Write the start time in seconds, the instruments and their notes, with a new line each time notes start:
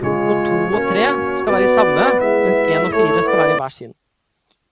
0.00 tuba C#3, trombone G#3, horn F4, trumpet C#5
0.73 tuba A#3, trombone C#4, horn F#4
1.46 trombone B3, tuba B3, trumpet D5
2.18 tuba G#3, horn E4, trumpet E5
2.91 trombone A3, tuba A3, trumpet C#5
3.22 trombone B3, trumpet D5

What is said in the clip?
Og 2 og 3 skal være i samme, mens 1 og 4 skal være i hver sin.